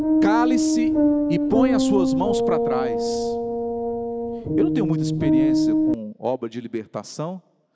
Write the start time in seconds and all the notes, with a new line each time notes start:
0.00 D#4
0.94 D4
1.52 C4
2.23 A#3
4.45 D#3
5.20 D#4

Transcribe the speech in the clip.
cale-se e põe as suas mãos para trás. Eu não tenho muita experiência com obra de libertação,